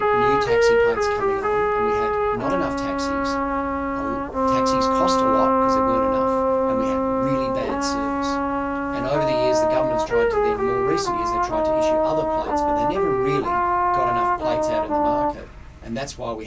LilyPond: \new Staff \with { instrumentName = "trombone" } { \time 4/4 \tempo 4 = 125 gis'4 ais'4 gis'8 g'8 gis'4~ | gis'4 cis'2.~ | cis'4 c'2.~ | c'1 |
cis'2. dis'4~ | dis'4 ais'8 gis'8 g'4 f'4 | dis'2 d'4 g'4 | f'2 dis'4 d'4 | }